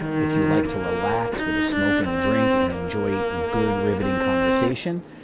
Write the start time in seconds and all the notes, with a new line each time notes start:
0.00 D#3
0.65 A#3
1.38 D#4
1.72 D4
2.04 C4
2.70 A#3
4.01 C4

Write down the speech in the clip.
if you like to relax with a smoke and a drink and enjoy good, riveting conversation,